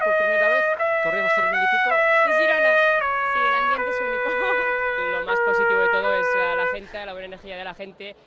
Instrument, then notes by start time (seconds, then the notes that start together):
trumpet
0.00 D#5
0.78 E5
1.53 F#5
1.90 E5
2.28 D#5
3.00 C#5
3.77 B4
5.28 A#4
6.03 B4